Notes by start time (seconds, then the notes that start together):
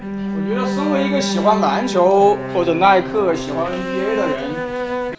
0.00 G3
2.19 C3
3.67 C4
4.39 B3